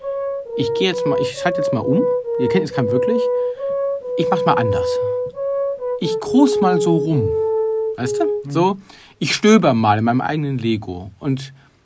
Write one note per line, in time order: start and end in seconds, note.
0.00 0.44 C#5
0.45 0.88 A#4
0.88 1.33 B4
1.34 1.78 C#5
1.79 2.24 B4
2.24 2.68 A#4
2.70 3.56 B4
3.56 4.01 C#5
4.01 5.33 B4
5.33 5.78 C#5
5.78 6.00 B4
6.02 6.21 A4
6.21 7.09 G#4
7.09 7.98 A4
8.00 8.45 G#4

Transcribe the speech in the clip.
Ich gehe jetzt mal, ich schalte jetzt mal um. Ihr kennt jetzt keinen wirklich. Ich mach's mal anders. Ich groß mal so rum. Weißt du? So, ich stöber mal in meinem eigenen Lego und